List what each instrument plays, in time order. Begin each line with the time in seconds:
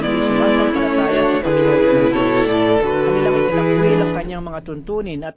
0.00 cello G#3, viola B3, violin E4 D5
0.71 cello A3, viola C#4, violin C#5
1.08 viola D4, violin F#4
1.43 cello D3, viola E4, violin G#4 B4
1.79 cello C#3
2.10 cello B2, violin A4 C#5
2.45 cello A2, violin D5
2.81 cello D3, viola F#4, violin B4
3.50 cello E3, viola E4, violin G#4
3.87 viola D4